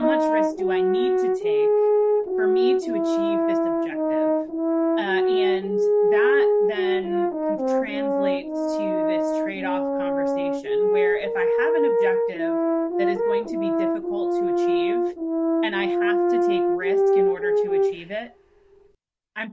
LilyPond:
\new Staff \with { instrumentName = "horn" } { \time 4/4 \tempo 4 = 107 dis'4 fis'4. gis'4. | fis'4 e'2 dis'4 | e'4 fis'4 gis'2 | fis'8 f'8 dis'8 c'8 cis'4 dis'4~ |
dis'4 cis'2 gis'4 | ais'2 e'4 f'8 ais'8 | e'4 f'2 e'4 | f'2 g'4 gis'8 g'8 | }